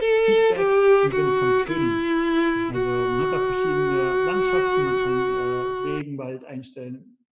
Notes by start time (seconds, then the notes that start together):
0.00 A4
0.56 G4
1.11 F#4
1.67 E4
2.73 F#4